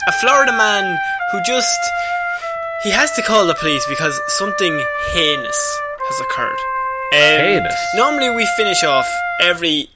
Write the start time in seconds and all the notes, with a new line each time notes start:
0.00 G5
1.19 F5
2.41 E5
3.57 D5
5.99 C5
7.19 F5